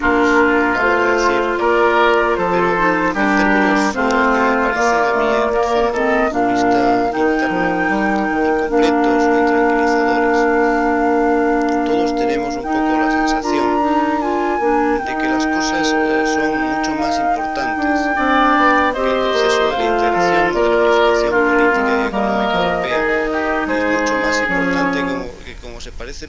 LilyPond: <<
  \new Staff \with { instrumentName = "flute" } { \time 4/4 \tempo 4 = 76 ais'4 c''4 d''4 c''4 | ais'4 c''4 d''4. dis''8 | f''4 g''2 f''4~ | f''1 |
g''4 ais''4 gis''4 g''4~ | g''4. f''8 g''2 | dis''4 f''4 d''4 ais'4 | dis''2 c''4 cis''4 | }
  \new Staff \with { instrumentName = "oboe" } { \time 4/4 f'2 ais'4 a'4 | g'4 f'2 ais'8 a'8 | ais'1~ | ais'1~ |
ais'1~ | ais'2. d''4 | c''4. a'8 ais'4 f'4 | ais'4 gis'8 g'8 gis'2 | }
  \new Staff \with { instrumentName = "clarinet" } { \time 4/4 d'4 f'2~ f'8 dis'8 | d'4 c'4 ais8 a8 ais8 c'8 | d'4 dis'2 d'4~ | d'1 |
dis'4 f'8 dis'8 f'8 d'8 dis'4~ | dis'2. d'4 | g'4 f'2 d'8 c'8 | ais4 dis'2 cis'4 | }
  \new Staff \with { instrumentName = "bassoon" } { \time 4/4 ais4 a4 ais4 f4 | g4 a4 ais2 | ais,4 dis8 f8 g8 dis8 ais4~ | ais1 |
dis'4 d'4. ais8 dis'4 | dis4 dis'4. d'8 c'8 b8 | c'8 ais8 a8 f8 ais4. gis8 | g8 f8 dis4 gis4 f4 | }
>>